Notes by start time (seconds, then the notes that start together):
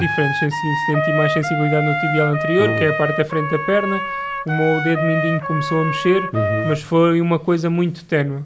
0.00 G#5
0.50 A#5
0.93 D#5
1.41 F5
2.32 D#5
3.29 C#5
4.47 F#5
4.94 D#5
5.41 C#5
6.33 D#5